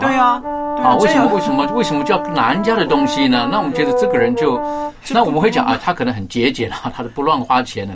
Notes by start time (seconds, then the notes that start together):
0.00 C#4
0.42 D4
2.45 E4
2.88 D4
3.31 C#4
3.70 B3
4.32 A#3
4.52 D4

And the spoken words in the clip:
对啊，对啊，啊，为什么为什么为什么叫拿人家的东西呢？那我们觉得这个人就，那我们会讲啊，他可能很节俭啊，他都不乱花钱的。